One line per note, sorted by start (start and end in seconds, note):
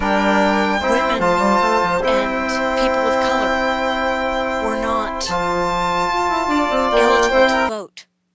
0.00 0.81 G3
0.00 0.81 D4
0.00 0.79 A#4
0.00 1.21 G5
0.79 1.18 C4
0.79 1.19 E4
0.79 6.47 C5
1.18 1.38 F3
1.18 2.00 F4
1.18 2.02 A5
1.38 1.59 G3
1.61 1.81 A3
1.82 2.01 F3
2.01 5.26 C4
2.01 5.26 E4
2.01 5.25 G5
5.25 6.09 F3
5.25 7.31 F4
5.25 6.87 A5
6.09 6.29 F4
6.29 6.47 E4
6.47 6.67 D4
6.47 7.28 D5
6.70 6.90 C4
6.91 7.31 A#3
6.91 7.69 G5
7.28 7.69 C4
7.28 7.69 E4
7.28 7.49 C5
7.51 7.69 A#4